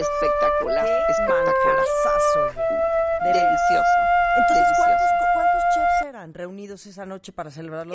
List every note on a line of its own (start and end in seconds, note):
0.00 0.64 D5
0.65 1.26 E5
1.26 1.85 C5
1.85 2.49 D5
2.56 3.19 E5
3.19 6.03 F5